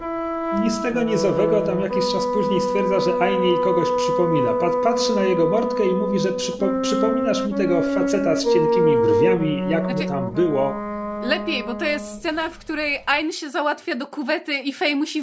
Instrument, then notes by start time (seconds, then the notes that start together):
bassoon
0.00 E4
0.92 E3
1.87 B3
6.58 C4
7.49 C#4
8.42 A#3
9.37 F#3
10.33 G#3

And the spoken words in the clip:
ni z tego nizowego tam jakiś czas później stwierdza, że Aini kogoś przypomina. Patrzy na jego mordkę i mówi, że przypo, przypominasz mi tego faceta z cienkimi brwiami, jak znaczy, mu tam było. Lepiej, bo to jest scena, w której Ain się załatwia do kuwety i Fej musi